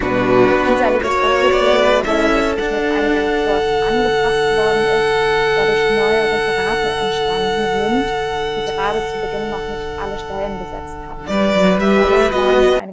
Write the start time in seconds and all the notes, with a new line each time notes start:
0.00 B2 D4 F#4 B4
0.48 B3
1.02 A#3 F#4 C#5
1.51 B3 D5
1.78 B4
2.04 C#4 E4 A4 E5
2.55 D4 F#5
3.57 D3
11.26 G3 B4 D5
11.54 F#3
11.76 G3 G4 E5
12.07 A3
12.30 B3 F#4 D#5